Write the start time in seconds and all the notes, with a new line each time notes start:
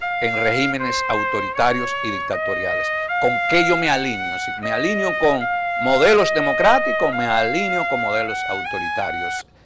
0.00 F5
0.79 C5
1.54 C#5
2.32 D#5
3.08 F5
3.83 F#5
4.62 D#5
5.40 F5
6.16 D#5
7.12 F5
8.28 F#5
8.65 G#5
9.02 F#5